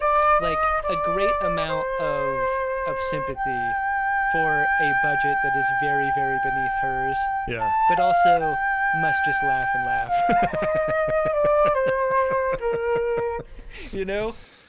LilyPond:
\new Staff \with { instrumentName = "flute" } { \time 4/4 \tempo 4 = 143 d''4 dis''4 d''2 | c''1 | g''1~ | g''1~ |
g''2 a''4 f''4 | g''1 | f''4 dis''2 d''4 | c''2 ais'2 | }